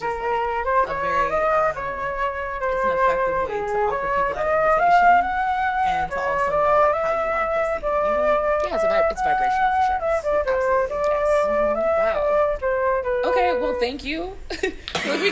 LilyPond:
\new Staff \with { instrumentName = "flute" } { \time 4/4 \tempo 4 = 138 ais'4. c''8 cis''4 dis''4 | cis''2 c''2 | gis'4 cis''4 dis''4 f''4 | fis''2 cis''4 d''4 |
e''2 d''2 | e''4 fis''2 e''8 d''8 | c''4 d''2 e''4 | d''4 c''4 b'2 | }